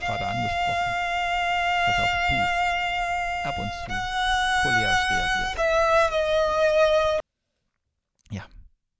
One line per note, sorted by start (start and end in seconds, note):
0.00 3.88 F5
3.88 5.55 F#5
5.57 6.11 E5
6.11 7.20 D#5